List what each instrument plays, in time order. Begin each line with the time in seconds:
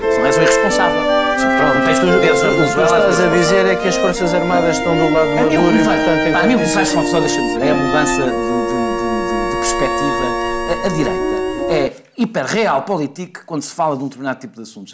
0.00 tuba A3, horn E4, oboe A4, violin C5
0.67 tuba B3, horn D4, violin D5
1.07 oboe G4
1.34 horn C4, tuba C4, violin E5
2.05 tuba A3, oboe F4, violin F5
2.75 tuba A#3, horn A#3, violin D5
3.13 horn A3
3.43 horn A#3
3.79 horn C4, violin D#5
4.14 horn D4, oboe A#4, violin F5
4.48 tuba C4, horn D#4
4.80 tuba D4, horn F4
5.16 tuba A#3, horn D4
5.51 tuba D#4, horn D#4, violin G5
6.57 violin G#5
6.87 tuba D4, horn F4, violin A#5
7.59 tuba C4, oboe D#5, violin A5
8.26 tuba A#3, oboe C#5, violin A#5
10.86 horn F#4
11.19 tuba D#4
11.56 tuba C#4, horn F4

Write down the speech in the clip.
Senão és um irresponsável. Sobretudo não tens tu, na Venezuela. O que estás a dizer é que as Forças Armadas estão do lado de Maduro e, portanto... Para mim, o que faz confusão, deixa-me dizer, é a mudança de, de, de, de perspectiva. A, a, direita é hiper-real política quando se fala de um determinado tipo de assuntos.